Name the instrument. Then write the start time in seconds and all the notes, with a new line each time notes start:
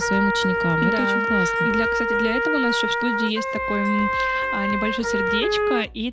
trumpet
0.00 A#4
3.35 C5
5.03 A#4
5.41 G#4